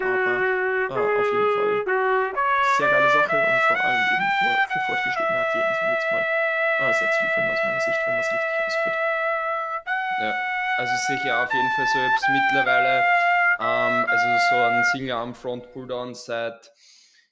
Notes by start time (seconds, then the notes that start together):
0.00 F#4
0.95 G#4
1.86 F#4
2.35 C#5
2.80 D5
3.28 E5
3.75 F#5
4.20 G5
4.69 F#5
5.15 E5
9.85 F#5
11.49 A5
12.21 G5
12.66 F5
13.60 E5
14.06 F5